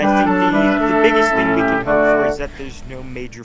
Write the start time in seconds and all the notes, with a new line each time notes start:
0.00 G3 D4 B4 G5
0.25 F#3 A4 A5
0.51 G3 B4 E5
0.77 A3 A4
1.30 A2 C#4
1.57 G4
1.83 D3 A3 F#4 D5